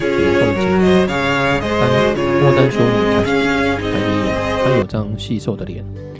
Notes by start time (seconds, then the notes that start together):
0.00 C#4 F4 G#4 C#5
0.54 F#3 F#4 A#4
0.79 C5 D#5
1.07 C#3 G#4 C#5 F5
1.60 G#3 C5 D#5
1.92 F#4
2.15 C#3 F4 G#4 C#5
2.70 G#3 C4 D#5
3.24 C#4 F5
3.77 C4 D#4 D#5
4.34 G#4 C5
4.61 F#4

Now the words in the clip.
午后的静谧。丹莫丹修女抬起抬起眼，她有张细瘦的脸，